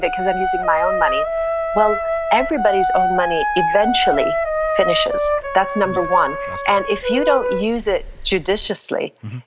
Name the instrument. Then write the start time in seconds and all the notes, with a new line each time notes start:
flute
0.00 F#5
0.62 D#5
1.23 E5
2.54 F#5
3.18 G#5
3.82 F#5
4.13 E5
4.44 D#5
5.08 D5
5.42 C#5
7.02 B4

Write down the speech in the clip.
it because I'm using my own money. Well, everybody's own money eventually finishes. That's number Yes, one. that's. And if you don't use it judiciously, Mhm.